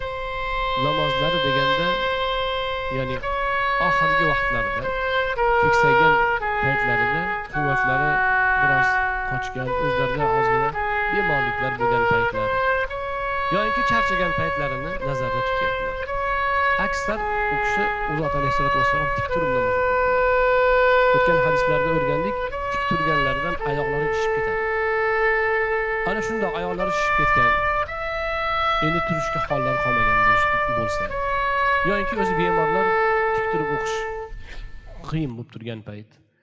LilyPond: \new Staff \with { instrumentName = "oboe" } { \time 4/4 \tempo 4 = 56 c''2. cis''4~ | cis''8 c''8 ais'4 gis'4 fis'4~ | fis'4 b'8 a'8 gis'4 ais'8 c''8 | cis''2 c''4 cis''4 |
gis'4 cis''4 b'2~ | b'4 cis''4 a'2~ | a'4 d''4 e''4. d''8~ | d''4 cis''4 a'2 | }